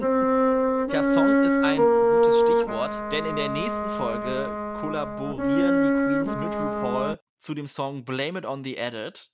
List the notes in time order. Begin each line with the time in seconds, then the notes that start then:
0.00 C4
0.87 C#4
1.76 A#3
2.66 G#3
5.36 C#4
6.25 G#3